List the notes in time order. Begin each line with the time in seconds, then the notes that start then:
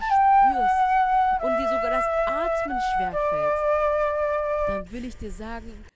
0.00 A5
0.09 G5
0.52 F#5
1.39 E5
2.67 F#5
3.12 D5